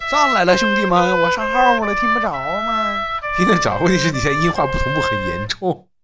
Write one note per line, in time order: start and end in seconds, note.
0.00 0.41 E5
0.46 0.91 C5
0.95 1.39 B4
1.39 1.81 C5
1.81 2.27 D5
2.32 3.21 E5
3.21 3.67 D5
3.70 4.13 C5
4.13 4.55 D5
4.55 5.46 C5